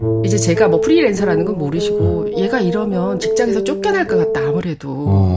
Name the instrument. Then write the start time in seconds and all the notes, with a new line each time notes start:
tuba
0.00 A2
0.53 A3
1.17 G#3
1.42 F#3
1.75 G#3
2.32 A#3
2.90 B3
3.21 A3
3.46 G3
4.07 A3